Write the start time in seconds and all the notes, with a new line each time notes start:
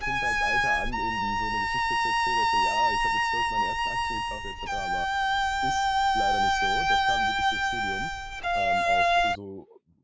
0.00 G#5
0.92 A#5
4.66 G5
8.43 F5